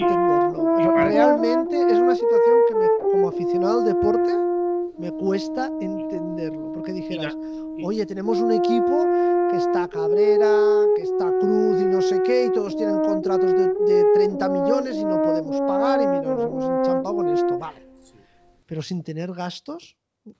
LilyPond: \new Staff \with { instrumentName = "horn" } { \time 4/4 \tempo 4 = 109 f'4 e'4 d'8 e'8 f'4 | ais'4 a'8 g'8 f'2~ | f'4 dis'2.~ | dis'2. f'4~ |
f'2 gis'2 | fis'2. dis'4 | fis'4 gis'4 cis'4 dis'4 | cis'4. c'16 ais16 c'4 f'4 | }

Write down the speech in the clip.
entenderlo. Realmente es una situación que me, como aficionado al deporte, me cuesta entenderlo, porque dijeras, oye, tenemos un equipo que está Cabrera, que está Cruz y no sé qué, y todos tienen contratos de, de 30 millones y no podemos pagar, y mira, nos hemos enchampado con esto, vale. Pero sin tener gastos,